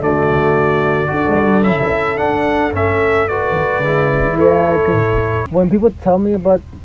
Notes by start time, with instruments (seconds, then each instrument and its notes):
0.00 tuba D3, trombone A3, horn F#4, trumpet D5
1.07 tuba D4, trombone F#4, horn A4
1.63 tuba C#4, trombone E4, trumpet E5
2.16 trombone D4, tuba D4, trumpet F#5
2.73 tuba A3, trombone C#4, trumpet E5
3.28 trombone F#4, horn B4, trumpet D5
3.82 tuba G#3, trombone E4
4.37 tuba A3, horn A4, trumpet C#5
4.92 tuba A2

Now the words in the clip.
i had gone through like Um, shit Oh, damn, yeah, because when people tell me about,